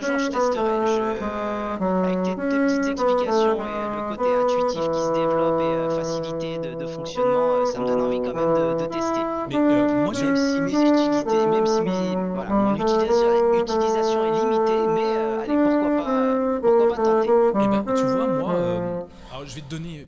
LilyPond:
\new Staff \with { instrumentName = "bassoon" } { \time 4/4 \tempo 4 = 101 cis'8 b8 a4 gis4 fis4 | cis'4 b8 a8 gis4 b4 | e1 | b4 b,4 e4 e'4 |
d'4 cis'4 d'4 a4 | fis4 g8 a8 ais4 a4~ | a2 d'4 c'4 | ais8 a8 ais8 g8 c'4 f4 | }